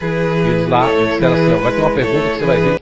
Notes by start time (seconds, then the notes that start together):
0.00 E3 E4 G#4 B4
0.79 A3 A4 C#5
1.19 E3 G#4 B4
1.59 G#3 B4
1.99 A3 A4 C#5
2.38 E3 G#4 B4
2.60 D4